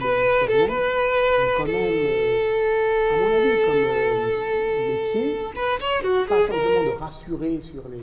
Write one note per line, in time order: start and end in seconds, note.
0.00 0.47 B4
0.47 0.68 A4
0.68 1.65 B4
1.65 5.52 A4
5.55 5.79 B4
5.80 6.03 C#5
6.03 6.27 F#4
6.27 6.51 G#4
6.51 6.99 A#4